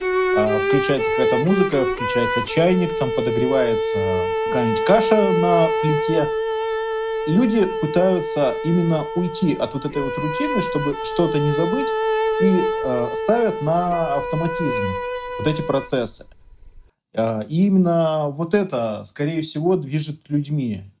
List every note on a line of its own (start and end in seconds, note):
0.00 0.46 F#4
0.46 0.96 G4
0.97 1.46 A4
1.46 1.71 G4
1.73 1.97 F#4
1.97 2.47 B4
2.47 9.91 A4
9.93 10.92 B4
10.92 13.89 A4
13.91 15.89 B4